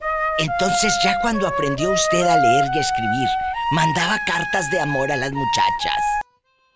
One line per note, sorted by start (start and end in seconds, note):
0.01 0.45 D#5
0.47 1.32 F5
1.32 1.76 C#5
1.77 2.21 D#5
2.21 2.64 F5
2.64 3.53 F#5
3.53 3.98 A#5
3.98 5.31 G#5
5.34 5.78 A#5
5.79 6.21 G#5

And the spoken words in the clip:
entonces ya cuando aprendió usted a leer y a escribir, mandaba cartas de amor a las muchachas.